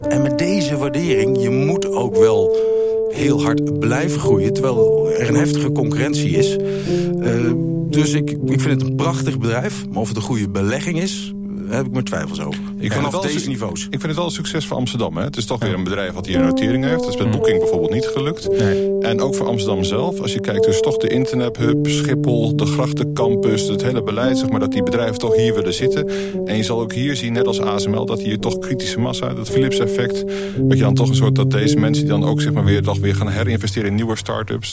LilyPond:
\new Staff \with { instrumentName = "tuba" } { \time 4/4 \tempo 4 = 57 d'4 g4 a4 d4 | g8 a8 d4 g8 f8 e8 d8 | c4 g2.~ | g2.~ g8 c'8 |
b8 a4 g2 a8~ | a8 d4. g4 c'8 b8 | a8 g8 fis4 g4 fis4 | g4 c4 d4 g,4 | }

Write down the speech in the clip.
En met deze waardering, je moet ook wel heel hard blijven groeien. Terwijl er een heftige concurrentie is. Uh, dus ik, ik vind het een prachtig bedrijf. Maar of het een goede belegging is, heb ik mijn twijfels over. Ik Vanaf vind deze niveaus. Ik vind het wel een succes voor Amsterdam. Hè. Het is toch ja. weer een bedrijf wat hier een notering heeft. Dat is met Booking bijvoorbeeld niet gelukt. Nee. En ook voor Amsterdam zelf. Als je kijkt, dus toch de internethub, Schiphol, de grachtencampus, het hele beleid, zeg maar, dat die bedrijven toch hier willen zitten. En je zal ook hier zien, net als ASML, dat hier toch kritische massa, dat Philips effect, weet je dan toch een soort dat deze mensen die dan ook zeg maar weer, toch weer gaan herinvesteren in nieuwe start-ups.